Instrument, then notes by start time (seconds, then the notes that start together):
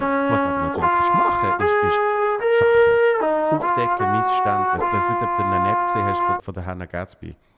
trombone
0.00 C#4
0.81 F4
1.59 G#4
2.40 A#4
3.20 D#4
3.61 F4
3.99 F#4
4.80 F4